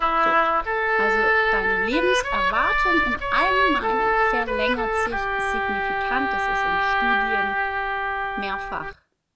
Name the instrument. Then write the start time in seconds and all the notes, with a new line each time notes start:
oboe
0.00 E4
0.65 A4
1.91 B4
2.23 C#5
2.53 D5
3.20 C#5
3.82 A4
4.47 B4
4.76 A4
5.11 G4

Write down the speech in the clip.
So. Also deine Lebenserwartung im Allgemeinen verlängert sich signifikant. Das ist in Studien mehrfach